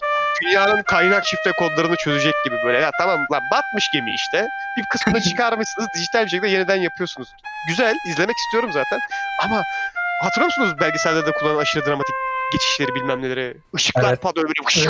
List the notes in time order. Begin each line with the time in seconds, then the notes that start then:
0.01 D5
0.43 G5
0.85 F5
1.24 D#5
2.08 D5
2.48 D#5
2.92 F5
3.31 G5
7.43 G#5
8.27 A#5
8.67 G#5
9.10 G5
9.94 F5
10.77 E5
11.19 D5
11.57 E5
11.78 D5
12.00 C5
12.81 B4